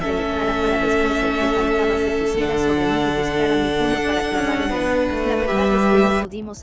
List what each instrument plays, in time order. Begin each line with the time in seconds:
0.00 cello A3, viola C#4, violin A4 E5
2.34 cello D3, viola D4, violin F#5
3.93 cello D4
4.33 cello C#4
4.69 cello B3, violin B4
5.11 cello A3
5.46 cello G3, viola G4, violin E5